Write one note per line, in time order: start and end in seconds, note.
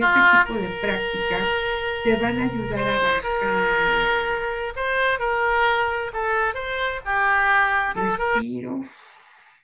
0.00 0.44 F4
0.44 2.75 A#4
2.75 3.22 C5
3.23 4.73 A#4
4.76 5.19 C5
5.19 6.11 A#4
6.13 6.54 A4
6.54 7.00 C5
7.05 7.95 G4
7.95 8.18 A4
8.18 8.41 A#4